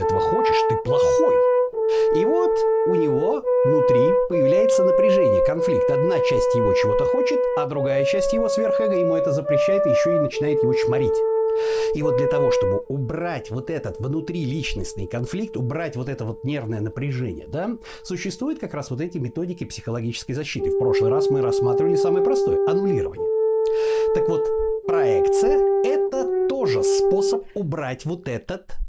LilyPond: \new Staff \with { instrumentName = "horn" } { \time 4/4 \tempo 4 = 70 a'4 b'4 a'2 | b'4 c''4. b'4.~ | b'4 cis''2 d''4 | a'2 b'4 a'4~ |
a'1~ | a'1 | g'2. a'4~ | a'4 g'4. fis'8 g'4 | }